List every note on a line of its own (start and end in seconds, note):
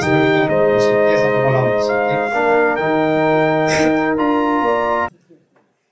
0.00 0.48 D#3
0.00 2.31 D#4
0.00 0.49 G4
0.00 0.48 G5
0.48 2.33 G#3
0.48 2.33 C5
0.48 1.87 D#5
1.88 2.76 F5
2.33 2.79 A#3
2.33 2.79 D4
2.33 4.64 A#4
2.76 3.72 D#3
2.76 4.17 D#4
2.76 4.14 G5
3.75 4.18 D#4
4.17 4.61 D4
4.17 5.08 F4
4.17 5.08 A#5
4.61 5.07 A#3
4.61 5.08 D5